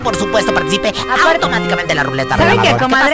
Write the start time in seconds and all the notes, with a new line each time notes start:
0.00 C4 D#4 G4 C5
0.92 G4 C5 D#5
1.38 F3 G#4 F5
1.84 C4 G4 D#5
2.29 G3 A#4